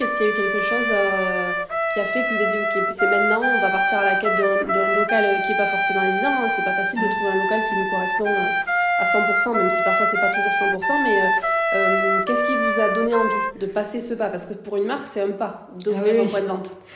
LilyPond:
\new Staff \with { instrumentName = "trumpet" } { \time 4/4 \tempo 4 = 142 d''1 | e''2. f''4 | g''2 e''8 d''8 e''4 | g''1~ |
g''8 a''2. g''8~ | g''8 f''2 e''4. | f''8 g''4 a''4. e''4~ | e''4 d''2 c''4 | }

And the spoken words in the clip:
Est-ce qu'il y a eu quelque chose euh, qui a fait que vous avez dit, ok, c'est maintenant, on va partir à la quête d'un local qui n'est pas forcément évident. Hein. C'est pas facile de mm. trouver un local qui nous correspond à 100%, même si parfois c'est pas toujours 100%. Mais qu'est-ce qui vous a donné envie de passer ce pas? Parce que pour une marque, c'est un pas d'ouvrir ah un point de vente.